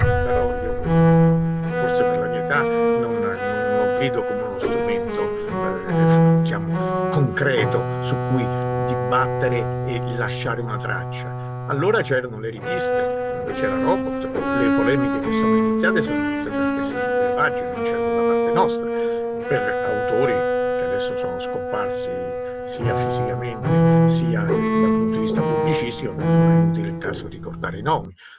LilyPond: \new Staff \with { instrumentName = "double bass" } { \time 4/4 \tempo 4 = 71 b4 e4 b4 ais4 | b4. ais8 gis8 fis8 e4 | fis4 b,2.~ | b,2. b4 |
c'4 cis'4 a4 d'8 cis'8 | b4 ais2 b4~ | b2. b,4 | e4 a4 dis4 e4 | }